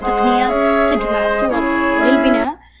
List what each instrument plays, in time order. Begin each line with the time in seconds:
0.00 bassoon G#3, clarinet G#4, oboe C5, flute F#5
0.48 bassoon C#4, oboe C#5, flute E5
0.96 bassoon G#3, oboe C5
1.02 flute D#5
1.46 bassoon C#3, clarinet E4, oboe G#4, flute C#5
1.98 bassoon C#4, flute E5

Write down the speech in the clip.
تقنيات تجمع صور للبناء